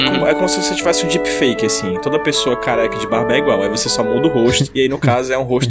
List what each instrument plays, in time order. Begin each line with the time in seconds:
0.00 trombone D4, tuba D4, horn A4, trumpet F#5
0.78 trombone B3, horn G#4, trumpet E5
1.53 tuba A3, trombone C#4, horn A4
1.92 trombone D4, trumpet D5
2.32 trombone E4, trumpet C#5
2.71 tuba G3
3.08 tuba F#3, trombone A3, trumpet D5
3.84 tuba G#3, trombone B3, horn G#4, trumpet B4